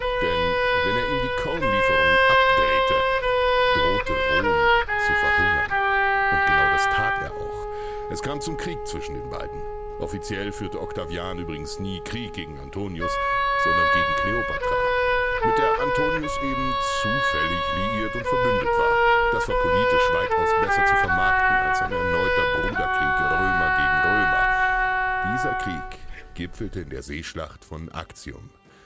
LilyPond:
\new Staff \with { instrumentName = "oboe" } { \time 4/4 \tempo 4 = 74 b'2 c''2 | b'4 c''8 ais'8 gis'4 g'4~ | g'4 gis'2.~ | gis'1 |
cis''2 b'4 a'8 b'8 | cis''2~ cis''8 b'8 ais'4 | b'4 a'8 g'8 fis'4 b'4 | fis'1 | }